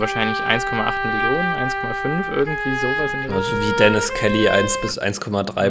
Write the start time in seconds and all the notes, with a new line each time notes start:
0.00 G4
2.45 G#4
3.31 A#4
4.08 C5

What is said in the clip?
Wahrscheinlich 1,8 Millionen, 1,5, irgendwie sowas in der Also wie Dennis Kelly 1 bis 1,3